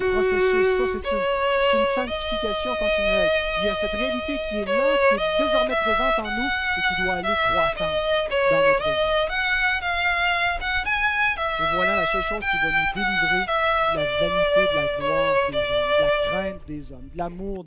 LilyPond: \new Staff \with { instrumentName = "violin" } { \time 4/4 \tempo 4 = 116 fis'2 cis''2 | dis''1~ | dis''4 cis''4 dis''4 e''4 | fis''2 e''4 dis''4 |
cis''4 dis''4 fis''4 f''4~ | f''8 fis''8 gis''4 e''2 | g''4 fis''4 e''4 d''4~ | d''4 cis''4 d''2 | }